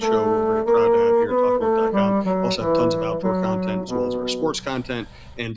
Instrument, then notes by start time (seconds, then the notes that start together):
bassoon
0.00 A3
0.65 A#3
1.27 B3
1.59 A3
1.91 G3
2.24 F#3
2.60 E3
3.22 F#3
3.86 B2